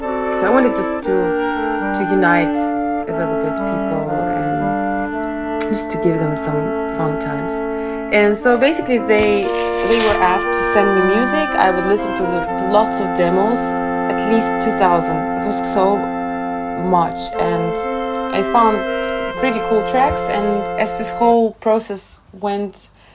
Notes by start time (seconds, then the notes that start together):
0.00 C4 F#4 A4 D5
0.51 E4
1.00 A#3 D4 A#4 G5
1.54 A3
1.79 G3
2.05 D4 A4
2.53 F5
3.06 A3 C#4 E5
3.56 G3
4.05 F3 D4 F5
4.59 G3
5.11 A3 E5
6.14 C#4
8.38 D4 F5
8.93 C4 E4
9.41 A#3 F4 D5
9.91 A3
10.42 A#3 G5
10.96 G3
11.45 C4 E4
11.95 C3 C5 F5
12.22 A#4
12.46 F3 C4 A4
17.29 A3 A4 C5
17.81 C4
18.31 G4 E5
18.57 A4
18.83 A#4
19.33 F3 A4 F5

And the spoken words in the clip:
So I wanted just to to unite a little bit people and just to give them some fun times. And so basically they they were asked to send me music. I would listen to the, lots of demos, at least 2000. It was so much and I found pretty cool tracks, and as this whole process went